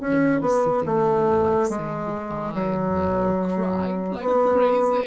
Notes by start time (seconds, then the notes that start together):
0.00 C#4
0.41 B3
0.85 A3
1.69 G#3
2.54 F#3
4.19 B3